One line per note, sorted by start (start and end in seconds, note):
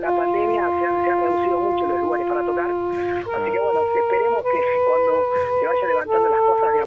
0.01 3.24 F4
3.25 4.42 A#4
4.42 6.03 B4
6.05 6.85 A4